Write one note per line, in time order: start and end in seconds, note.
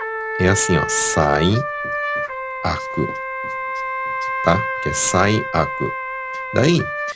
0.00 1.50 A4
1.53 2.28 D5
2.28 6.78 C5
6.78 7.12 D5